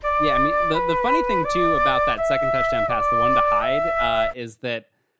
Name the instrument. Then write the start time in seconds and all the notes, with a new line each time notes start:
flute
0.02 D5
0.73 B4
1.44 D5
2.17 E5
2.88 D5
3.60 E5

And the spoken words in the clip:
Yeah, I mean the the funny thing too about that second touchdown pass, the one to Hyde, uh, is that